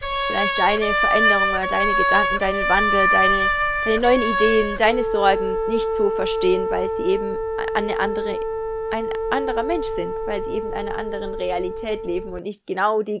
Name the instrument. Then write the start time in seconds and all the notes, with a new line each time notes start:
oboe
0.01 C#5
0.80 D5
1.61 C#5
2.40 D5
4.03 C#5
4.79 A4